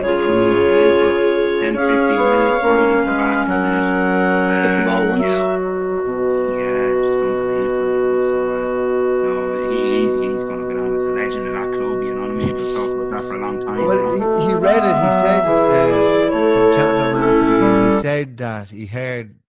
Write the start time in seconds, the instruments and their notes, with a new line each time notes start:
0.00 bassoon C#3, clarinet F4 C#5, viola G#4
1.72 bassoon C#4, clarinet G#4 F5, viola C#5
2.16 bassoon B3
2.60 bassoon A#3, clarinet C#4
3.04 bassoon G#3, viola B4
3.46 bassoon F#3, viola A#4, clarinet F#5
5.18 clarinet F#4 E5
5.58 viola B4, clarinet D#5
6.04 bassoon B2
13.75 bassoon B3
14.18 bassoon A3
14.60 bassoon G#3, clarinet B3 E5
15.00 bassoon F#3
15.43 bassoon E3, clarinet E4, viola G#4
15.89 clarinet D5
16.29 bassoon A3, viola A4, clarinet C#5
17.14 clarinet C#4 A4, viola E4
17.59 bassoon G3